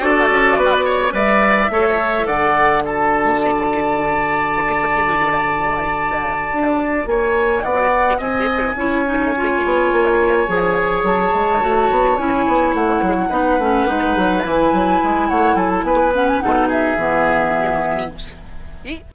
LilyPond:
<<
  \new Staff \with { instrumentName = "flute" } { \time 4/4 \tempo 4 = 106 d''2 e''2 | fis''4 a''2.~ | a''1~ | a''8 gis''4 fis''4 gis''4.~ |
gis''2.~ gis''8 a''8~ | a''4. gis''4 fis''4.~ | fis''4. gis''4. fis''8 gis''16 a''16 | gis''8 fis''16 gis''16 fis''8 e''2~ e''8 | }
  \new Staff \with { instrumentName = "oboe" } { \time 4/4 a'4 b'8 cis''8 d''4 cis''4 | d''4 a'4 d''2~ | d''1~ | d''8 cis''4 d''4 dis''4 cis''8~ |
cis''1~ | cis''2.~ cis''8 b'8~ | b'2. cis''8 a'8 | b'4 a'8 gis'2~ gis'8 | }
  \new Staff \with { instrumentName = "clarinet" } { \time 4/4 fis'2 b'4 a'4~ | a'4 fis'2.~ | fis'1~ | fis'2.~ fis'8 e'8 |
dis'8 f'2 gis'4.~ | gis'8 fis'4 e'2 dis'8 | cis'8 dis'4 e'2~ e'8~ | e'8 cis'8 dis'4 b2 | }
  \new Staff \with { instrumentName = "bassoon" } { \time 4/4 d'8 cis'8 b4 g4 a4 | d1~ | d2.~ d8 d'8~ | d'8 ais4 b4 c'4 cis'8~ |
cis'4 b8 ais4 f4 fis8 | gis8 a8 b8 cis'8 b8 a8 fis8 b8 | a8 gis8 fis8 e8 fis8 gis8 a8 fis8 | b4 b,4 e2 | }
>>